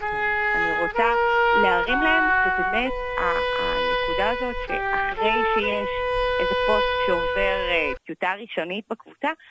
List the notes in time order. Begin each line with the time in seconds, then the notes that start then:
0.00 G#4
0.94 A#4
1.87 F#4
2.84 B4
4.67 G4
5.16 A4
5.61 B4